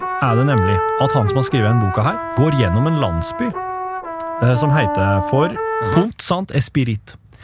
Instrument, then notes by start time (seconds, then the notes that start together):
trombone
0.00 F#4
0.26 G4
0.50 A4
1.25 G4
1.51 F#4
2.02 E4
3.53 F#4
4.04 E4
4.53 D4
5.54 A4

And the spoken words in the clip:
er det nemlig at han som har skrevet denne boka her, går gjennom en landsby eh, som heter for Pont Saint Espirit.